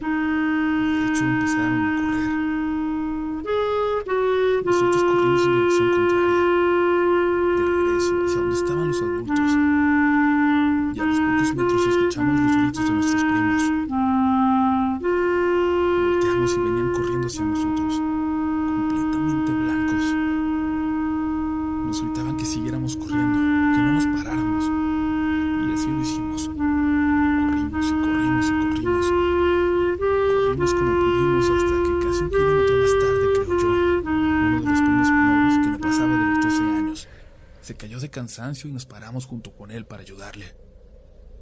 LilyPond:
\new Staff \with { instrumentName = "clarinet" } { \time 4/4 \tempo 4 = 52 dis'2. gis'8 fis'8 | f'1 | d'4. dis'8 f'8 d'8 dis'4 | c'4 f'2 dis'4~ |
dis'1 | d'4 dis'2 d'4 | dis'4 f'4 g'8 f'4. | g'4 f'8 dis'8 d'4 dis'4 | }